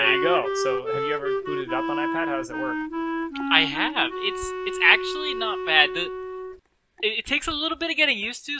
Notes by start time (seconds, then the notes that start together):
0.01 F#4
0.41 G4
0.82 A4
1.21 G4
1.42 F#4
1.65 E4
2.48 D#4
2.88 E4
3.30 C#4
3.71 D#4
3.94 E4
4.08 F#4